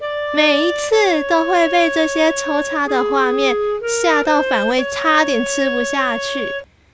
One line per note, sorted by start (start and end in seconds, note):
0.00 0.91 D5
0.91 2.81 C#5
2.85 3.81 G#4
3.81 4.24 A#4
4.24 4.72 C5
4.76 6.64 C#5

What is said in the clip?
每一次都会被这些抽插的画面吓到反胃，差点吃不下去。